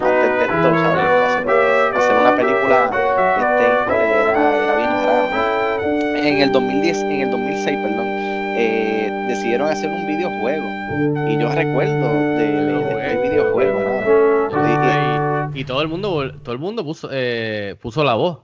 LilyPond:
<<
  \new Staff \with { instrumentName = "trumpet" } { \time 4/4 \tempo 4 = 124 b'4. cis''8 d''4 e''4 | d''4 e''4 fis''8 e''8 d''4 | e''4 fis''4 g''2 | fis''4 g''2.~ |
g''1~ | g''2. fis''4~ | fis''1 | e''2 d''2 | }
  \new Staff \with { instrumentName = "horn" } { \time 4/4 fis'4 gis'8 ais'8 b'4 cis''4 | b'4 ais'8 b'8 cis''4 b'4 | a'2 b'4 a'4~ | a'4 ais'2.~ |
ais'1~ | ais'2~ ais'8 a'4.~ | a'2. b'4~ | b'4 a'2. | }
  \new Staff \with { instrumentName = "trombone" } { \time 4/4 dis'4 e'4 fis'4 g'4 | fis'4 g'4 fis'2 | e'4 d'2 e'4 | d'1~ |
d'1~ | d'1~ | d'1~ | d'4 cis'4 fis'2 | }
  \new Staff \with { instrumentName = "tuba" } { \time 4/4 b4 e4 b4 ais4 | b8 d'8 cis'8 b8 ais8 fis8 b4 | cis'4 d'4 b4 cis'4 | d'4 g2.~ |
g1~ | g2~ g8 d4.~ | d4 d'4. cis'8 b8 a8 | g4 a4 d2 | }
>>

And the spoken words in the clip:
Antes de esto, ¿sabes? Hacer, hacer una película de este índole era, era bien raro, ¿no? En el 2010, en el 2006, perdón, eh, decidieron hacer un videojuego. Y yo recuerdo de, este videojuego, yo lo jugué, y, todo el mundo, todo el mundo puso, eh, puso la voz.